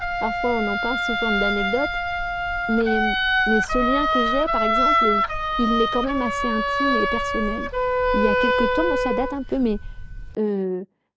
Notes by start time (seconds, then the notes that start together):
0.00 F5
2.85 F#5
3.68 D#5
4.46 E5
5.28 D#5
6.07 C#5
7.72 B4